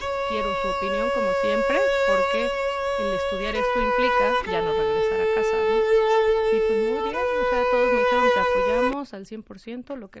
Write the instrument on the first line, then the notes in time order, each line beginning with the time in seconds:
violin
0.00 C#5
3.54 B4
4.46 A4
7.13 B4